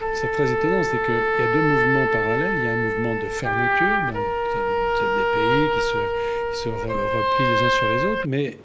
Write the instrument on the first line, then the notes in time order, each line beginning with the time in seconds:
oboe
0.00 A4
3.43 G4
4.13 A#4
6.87 C5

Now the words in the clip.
c'est très étonnant, c'est qu'il y a deux mouvements parallèles. Il y a un mouvement de fermeture, bon, c'est des pays qui se, qui se re, replient les uns sur les autres, mais